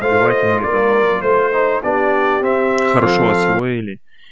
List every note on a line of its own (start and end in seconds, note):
0.00 0.61 A3
0.00 1.52 F4
0.00 0.60 C5
0.00 0.29 F5
0.29 0.59 D#5
0.61 1.21 A#3
0.61 1.21 A#4
0.61 1.21 D5
1.21 1.81 A3
1.21 1.81 C5
1.52 1.82 D#4
1.82 2.41 B3
1.82 2.41 D4
1.82 2.99 G4
1.82 2.43 D5
2.41 3.01 C4
2.41 3.59 C4
2.41 3.02 E5
2.99 3.59 F3
2.99 3.59 A4
2.99 3.59 F5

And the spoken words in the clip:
убивать, и мы это хорошо освоили.